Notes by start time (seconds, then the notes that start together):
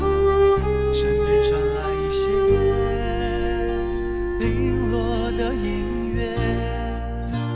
0.00 G4
0.62 G#4
1.82 G4
3.00 F4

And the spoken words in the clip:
身边传来一些零落的音乐，